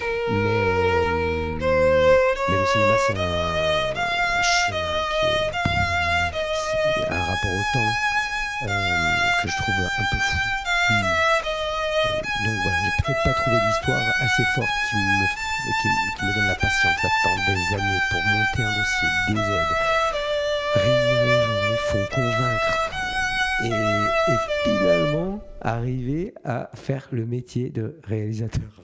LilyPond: \new Staff \with { instrumentName = "violin" } { \time 4/4 \tempo 4 = 76 ais'2 c''4 cis''4 | dis''4 f''4 dis''4 f''4 | dis''4 gis''2 f''4 | g''4. f''8 e''8 dis''4 gis''8~ |
gis''8 e''4 fis''4 gis''4 a''8~ | a''8 fis''8 g''8 a''8 g''16 a''16 g''4 fis''8~ | fis''8 e''4 d''2~ d''8 | e''4 fis''4 e''4 d''4 | }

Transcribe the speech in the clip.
Mais, mais le cinéma, c'est un, chemin qui est, c'est un rapport au temps que je trouve un peu fou. Hmm. Euh, donc voilà, j'ai peut-être pas trouvé l'histoire assez forte qui me, qui, me donne la patience d'attendre des années pour monter un dossier, des aides, réunir les gens, les fonds, convaincre euh, et, finalement arriver à faire le métier de réalisateur.